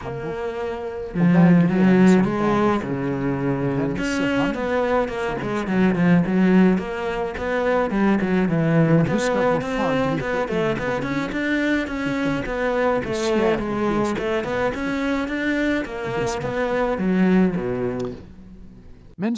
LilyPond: \new Staff \with { instrumentName = "cello" } { \time 4/4 \tempo 4 = 106 ais2 f4 fis4 | gis4 cis2 cis'4 | b4 ais8 gis8 fis8 f8 fis4 | ais4 b4 g8 fis8 e4 |
b4 c'4 b8 a8 b8 cis'8 | d'4 cis'4 b4 a4 | gis4 a8 b8 cis'4 d'4 | ais4 b4 fis4 b,4 | }